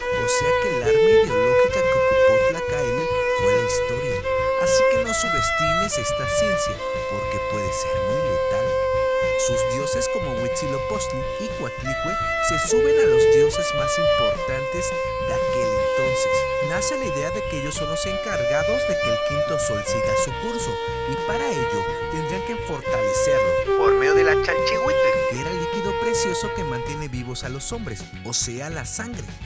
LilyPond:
\new Staff \with { instrumentName = "violin" } { \time 4/4 \tempo 4 = 71 b'4 a'8 b'8 c''4 b'4~ | b'4 c''4 e''4 d''4 | c''1~ | c''2 e''4 a'4 |
d''4 c''2.~ | c''4 d''2~ d''8 c''8 | ais'2. c''4 | g'4 c''4 ais'2 | }